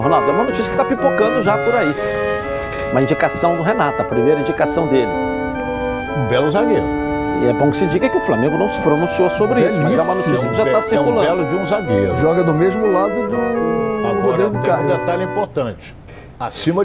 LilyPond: <<
  \new Staff \with { instrumentName = "trumpet" } { \time 4/4 \tempo 4 = 124 cis''2 dis''4 f''4 | dis''4 e''2.~ | e''8 g''4 fis''2 g''8~ | g''4. fis''2~ fis''8 |
g''8 a''4 g''2 fis''8~ | fis''8 d''4 e''4 fis''4.~ | fis''2 e''8 dis''8 e''8 dis''8 | cis''2 b'2 | }
  \new Staff \with { instrumentName = "horn" } { \time 4/4 gis'4 ais'4 c''4 cis''4 | c''4 cis''2.~ | cis''4. a'2 b'8~ | b'8 a'2.~ a'8~ |
a'4. b'8 cis''8 d''4 cis''8~ | cis''8 b'4 a'4. b'8 cis''8~ | cis''8 d''8 cis''4 b'2~ | b'4 ais'4 fis'2 | }
  \new Staff \with { instrumentName = "trombone" } { \time 4/4 f'4 fis'2 gis'4~ | gis'2.~ gis'8 a'8~ | a'8 e'4 d'2~ d'8~ | d'8 e'4 d'2~ d'8~ |
d'8 e'4 d'4 e'4 fis'8~ | fis'4. e'4 d'4 cis'8~ | cis'8 b8 fis'2 e'8 fis'8 | gis'4 fis'8 e'8 d'2 | }
  \new Staff \with { instrumentName = "tuba" } { \time 4/4 cis'4 fis4 f8 dis8 cis4 | gis4 cis'2.~ | cis'8 a4 d'4 c'4 b8~ | b8 cis'4 d'2~ d'8~ |
d'8 cis'4 b2 ais8~ | ais8 b4 cis'4 d'4 ais8~ | ais8 b4 ais8 b8 dis'8 gis8 fis8 | e8 cis8 fis4 b,2 | }
>>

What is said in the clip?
Ronaldo? É uma notícia que está pipocando já por aí. Uma indicação do Renato, a primeira indicação dele. Um belo zagueiro. E é bom que se diga que o Flamengo não se pronunciou sobre isso, mas é uma notícia É um, que já está é um circulando. belo de um zagueiro. Joga do mesmo lado do Agora, Rodrigo tem um Caio. detalhe importante. Acima